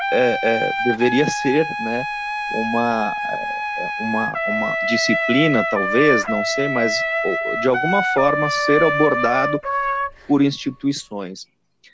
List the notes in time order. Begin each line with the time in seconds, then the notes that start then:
0.00 G5
0.99 G#5
4.34 E5
5.75 D5
6.26 E5
7.72 F#5
8.17 D5
9.63 C#5